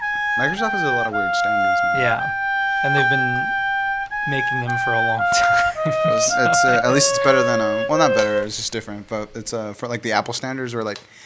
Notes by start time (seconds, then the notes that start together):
0.00 G#5
0.56 G5
1.11 F5
2.17 G5
4.09 G#5
4.66 G5
5.17 F5
5.74 D#5
6.29 F5
6.83 C#5
7.91 C5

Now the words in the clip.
Microsoft has a lot of weird standards, man. Yeah, and they've been making them for a long time. It's, So, it's uh, at least it's better than um well not better it's just different but it's uh for like the Apple standards where like